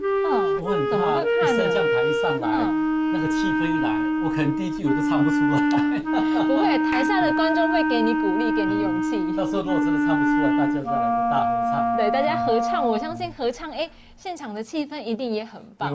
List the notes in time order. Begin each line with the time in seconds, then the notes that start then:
0.00 G4
0.63 G#4
1.22 A#4
2.39 D#4
4.83 D4
6.02 D#4
9.63 D4
10.82 A#3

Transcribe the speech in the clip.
嗯，我很怕，升降台一上来。那个气氛一来，我可能第一句我就唱不出来。不会，台下的观众会给你鼓励，给你勇气。到时候如果真的唱不出来，大家再来一个大合唱。对，大家合唱，我相信合唱，哎，现场的气氛一定也很棒。